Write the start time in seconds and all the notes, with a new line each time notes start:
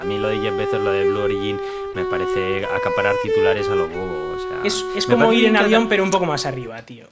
0.01 G4
1.94 F#4
2.62 B4
3.26 A4
3.57 G4
3.93 F#4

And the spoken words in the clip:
A mí lo de Jeff Bezos, lo de Blue Origin, me parece acaparar titulares a lo bobo, o sea... Es, como ir en avión, pero un poco más arriba, tío.